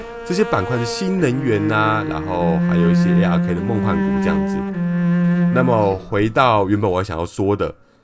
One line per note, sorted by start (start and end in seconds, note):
0.00 1.18 A#3
1.21 2.39 D#3
2.39 3.56 F3
3.56 4.72 G3
4.72 5.90 F3